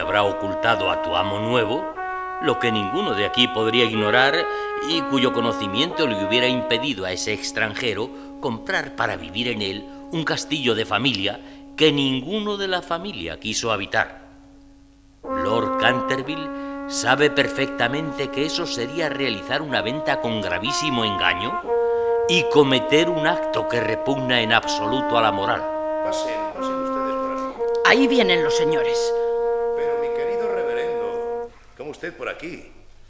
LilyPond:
\new Staff \with { instrumentName = "trombone" } { \time 4/4 \tempo 4 = 61 dis'2 fis'2 | gis'4 cis'4 dis'4 cis'4~ | cis'1~ | cis'2.~ cis'8 c'8~ |
c'8 cis'2.~ cis'8 | dis'4 f'4 ais4 dis'4~ | dis'4 d'4 dis'4 c'4 | ais1 | }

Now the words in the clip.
habrá ocultado a tu amo nuevo lo que ninguno de aquí podría ignorar y cuyo conocimiento le hubiera impedido a ese extranjero comprar para vivir en él un castillo de familia que ninguno de la familia quiso habitar. Lord Canterville sabe perfectamente que eso sería realizar una venta con gravísimo engaño y cometer un acto que repugna en absoluto a la moral. Pasen, pasen ustedes por aquí. Ahí vienen los señores. Pero mi querido reverendo, ¿cómo usted por aquí?